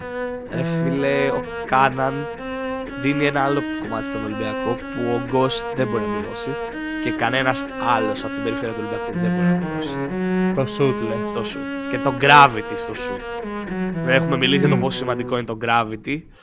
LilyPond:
\new Staff \with { instrumentName = "cello" } { \time 4/4 \tempo 4 = 125 b4 e4 b4 ais8 gis8 | ais4 c'4 cis'4 dis'4 | cis'4 c'4 cis'4 ais4 | gis4 ais4 dis'4 cis'4 |
c'4 cis'4 ais4 f4 | dis8 cis8 fis4 gis2 | cis'4. b8 ais4 b8 ais8 | gis8 fis8 e4 fis4 b,4 | }